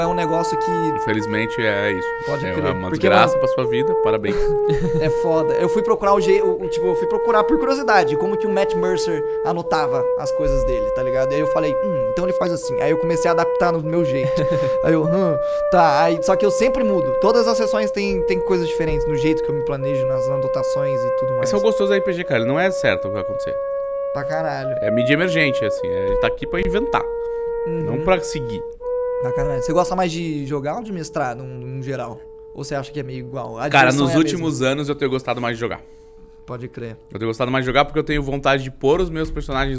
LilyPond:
\new Staff \with { instrumentName = "horn" } { \time 4/4 \tempo 4 = 50 a'4 ais'4. c''8 a'8 gis'8 | ais'4 a'8 ais'4 a'4. | b'8 c''2 b'4 c''8~ | c''8 d''4 c''4. ais'4~ |
ais'8 c''2 cis''4.~ | cis''8 dis''8 cis''8 b'8 ais'2 | b'4 a'2.~ | a'1 | }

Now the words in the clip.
é um negócio que Infelizmente é isso. Pode é crer. uma Porque, desgraça mano- pra sua vida, parabéns. é foda? Eu fui procurar o jeito. Tipo, eu fui procurar por curiosidade como que o Matt Mercer anotava as coisas dele, tá ligado? E aí eu falei, hum, então ele faz assim. Aí eu comecei a adaptar no meu jeito. aí eu, hum, tá. Aí, só que eu sempre mudo. Todas as sessões tem, tem coisas diferentes no jeito que eu me planejo, nas anotações e tudo mais. Esse é o gostoso da RPG, cara. Ele não é certo o que vai acontecer. Pra caralho. É mídia emergente, assim. É, ele tá aqui pra inventar. Uhum. Não pra seguir. Caralho. Você gosta mais de jogar ou de mestrar, num, num geral? Ou você acha que é meio igual? A Cara, nos é últimos mesma? anos eu tenho gostado mais de jogar. Pode crer. Eu tenho gostado mais de jogar porque eu tenho vontade de pôr os meus personagens